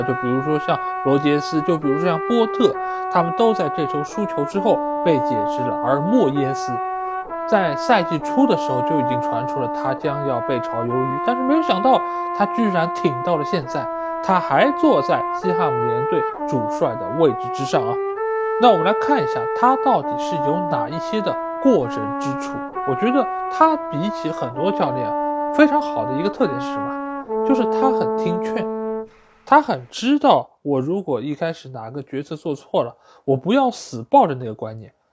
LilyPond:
\new Staff \with { instrumentName = "trombone" } { \time 4/4 \tempo 4 = 66 fis'2 g'4 fis'4~ | fis'8 e'8 d'2 fis'4 | e'4 d'2 e'4 | f'2. e'4 |
f'4 a'4 d'8 e'8 fis'8 g'8 | a'2 d'4 e'4 | cis'4 fis'4 e'4 d'4~ | d'4 cis'4 a2 | }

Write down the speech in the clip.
就比如说像罗杰斯，就比如说像波特，他们都在这周输球之后被解职了。而莫耶斯在赛季初的时候就已经传出了他将要被炒鱿鱼，但是没有想到他居然挺到了现在，他还坐在西汉姆联队主帅的位置之上啊。那我们来看一下他到底是有哪一些的过人之处。我觉得他比起很多教练啊。非常好的一个特点是什么？就是他很听劝，他很知道我如果一开始哪个决策做错了，我不要死抱着那个观念，